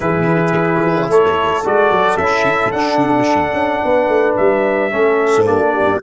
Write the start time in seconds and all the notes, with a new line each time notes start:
0.00 E3 E4 G#4 B4
1.07 A3 A4 C#5
1.64 G#3 F#4 D5
1.90 F#3
2.16 C#4 E4 E5
2.71 D4 F#5
3.53 C#4
3.83 B3 B4
4.07 A3
4.36 G3 E5
4.91 A3 C#4 A4
5.45 A#3 D4 D5
5.73 G4